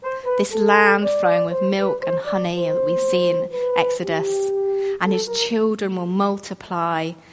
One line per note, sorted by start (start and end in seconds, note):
0.02 0.24 C5
0.24 0.49 B4
0.51 1.01 A4
1.01 1.50 D5
1.50 1.75 C5
1.77 2.00 B4
2.00 2.24 C5
2.24 2.49 D5
2.53 3.50 C5
3.50 4.00 B4
4.00 5.00 G4
5.03 5.26 A4
5.26 5.51 A#4